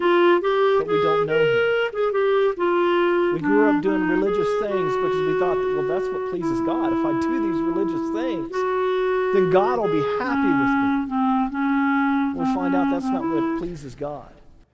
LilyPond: \new Staff \with { instrumentName = "clarinet" } { \time 4/4 \tempo 4 = 141 f'4 g'4 gis'4 ais'4~ | ais'8 gis'8 g'4 f'2 | d'4 dis'4 gis'4 fis'4~ | fis'2. e'4~ |
e'1 | fis'2. gis'4 | cis'2 c'4 cis'4~ | cis'4 c'8 cis'4 c'8 e'4 | }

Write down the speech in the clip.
But we don't know him. We grew up doing religious things because we thought, well, that's what pleases God. If I do these religious things, then God will be happy with me. we find out that's not what pleases God.